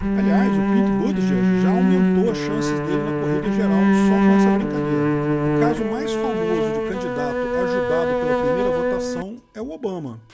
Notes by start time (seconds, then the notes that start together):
0.01 G3
1.12 F#3
2.28 D3
3.45 G3
4.61 D3
5.77 A3
6.92 B3